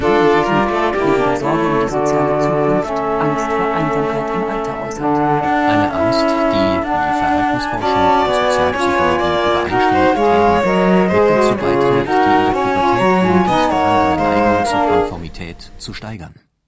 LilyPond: <<
  \new Staff \with { instrumentName = "flute" } { \time 4/4 \tempo 4 = 127 d''2. cis''4 | d''2 e''2~ | e''2~ e''8 fis''4.~ | fis''8 e''2 fis''4. |
gis''8 a''4 gis''2~ gis''8~ | gis''8 fis''4 f''4 dis''4.~ | dis''8 cis''4 fis''4 gis''4 ais''8 | gis''4 fis''4 f''2 | }
  \new Staff \with { instrumentName = "violin" } { \time 4/4 a'4 ais'8 a'8 g'4 a'4~ | a'1~ | a'1~ | a'1~ |
a'8 d''2 cis''4 d''8~ | d''8 ais'8 c''8 cis''2 c''8~ | c''8 gis'4 ais'4 cis''4.~ | cis''8 dis''8 cis''4 c''4 ais'8 gis'8 | }
  \new Staff \with { instrumentName = "saxophone" } { \time 4/4 f'2 e'8 d'8 e'4 | fis'2 cis'2~ | cis'2~ cis'8 d'4.~ | d'8 e'2 d'4.~ |
d'8 fis'2 f'4.~ | f'8 fis'4 gis'4 ais'4 gis'8 | fis'8 f'4 fis'4. f'8 fis'8 | f'8 dis'2~ dis'8 d'4 | }
  \new Staff \with { instrumentName = "cello" } { \time 4/4 d'4 g8 a8 ais4 a4 | d2 a2~ | a2~ a8 d4 d'8~ | d'8 cis'2 d'4.~ |
d'8 cis'4 b4 cis'8 b8 ais8~ | ais8 dis'4 gis4 fis4 gis8~ | gis8 cis4 dis'4 cis'4 fis8~ | fis8 b8 ais4 gis4 ais4 | }
>>